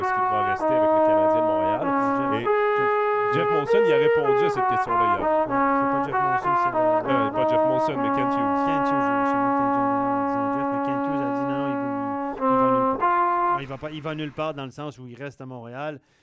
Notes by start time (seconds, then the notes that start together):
0.00 F#4
0.60 D#4
1.81 C#4
2.45 G#4
3.66 A#4
4.24 G#4
4.56 F#4
4.88 F4
5.20 D#4
5.48 C#4
6.12 F#4
6.43 F4
6.73 D#4
7.03 C#4
7.32 D#4
7.93 C#4
12.37 C4
13.00 F4